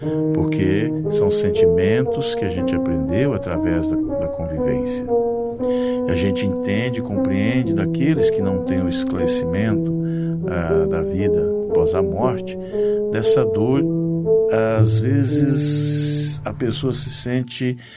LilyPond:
\new Staff \with { instrumentName = "tuba" } { \time 4/4 \tempo 4 = 118 dis2 gis4 a4 | ais4 c'4 cis'4 dis'4 | cis'4 b4 ais4 b4~ | b2 c'4 e4 |
a8 b8 c'4 b4 e4~ | e8 fis8 g4 gis4 a8 g8 | fis4 gis4 a4 e4 | a4 a,4 d2 | }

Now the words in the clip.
porque são sentimentos que a gente aprendeu através da, da convivência. E a gente entende, compreende daqueles que não têm o esclarecimento uh, da vida após a morte, dessa dor, às vezes a pessoa se sente